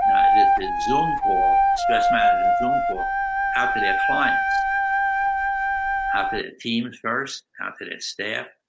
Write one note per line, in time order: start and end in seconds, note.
0.00 0.58 G5
0.61 1.19 G#5
1.20 1.76 G5
1.76 2.93 F5
2.93 6.41 G5